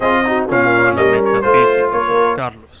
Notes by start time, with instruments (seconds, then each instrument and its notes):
0.00 tuba C4, trombone F4, horn G#4, trumpet D#5
0.24 trombone D#4, horn F#4
0.48 tuba C#4, trombone C#4, horn F4, trumpet F5
0.96 tuba G3, horn A#4, trumpet D#5
1.24 trumpet C#5
1.41 tuba A3, trombone F4, trumpet C5, horn C5
1.91 tuba A#3, horn A#4, trumpet C#5